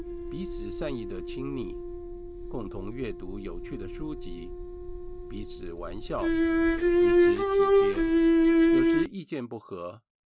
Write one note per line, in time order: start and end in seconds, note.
0.00 6.22 F4
6.22 6.78 E4
6.80 7.36 F4
7.37 7.93 G4
7.95 9.06 E4